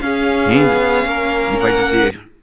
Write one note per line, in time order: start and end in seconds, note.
0.00 2.11 C#4
0.00 0.53 C#4
0.00 1.07 G#4
0.00 1.59 F5
0.53 1.04 B3
1.04 2.10 A#3
1.04 2.11 A#4
1.59 2.11 F#5